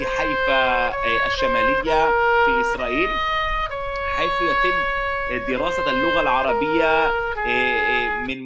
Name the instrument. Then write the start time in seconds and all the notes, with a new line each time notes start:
oboe
0.00 C5
0.91 C#5
1.37 C5
1.85 A#4
2.78 D#5
3.70 C#5
5.56 C5
6.47 A#4
7.35 G#4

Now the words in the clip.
حيفا الشمالية في إسرائيل حيث يتم دراسة اللغة العربية من